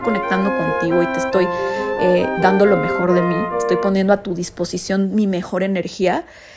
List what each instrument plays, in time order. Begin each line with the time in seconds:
0.00 tuba C#4, trombone F4, horn G#4, trumpet F5
0.22 horn A#4, trumpet G5
0.43 tuba C4, horn C5, trumpet G#5
0.66 tuba A#3
0.89 tuba C4, trombone E4, trumpet G5
1.32 tuba F3, trombone F4, trumpet A5
1.56 tuba G3
1.73 tuba G#3, trombone C4
1.97 tuba A#3, trombone D4
2.18 tuba C4, trombone D#4, horn G4, trumpet G5
2.41 tuba A#3, trombone D4
2.62 tuba G#3, trombone C4, horn C5, trumpet F5
2.84 tuba G3
3.05 tuba F3, trombone F4, horn A#4, trumpet D#5
3.28 horn A4
3.50 tuba A#3, horn A#4, trumpet D5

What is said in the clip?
conectando contigo y te estoy eh, dando lo mejor de mí, estoy poniendo a tu disposición mi mejor energía,